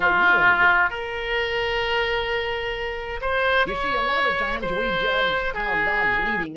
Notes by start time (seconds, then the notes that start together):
0.00 F4
0.89 A#4
3.21 C5
3.67 C#5
4.61 C5
5.54 G#4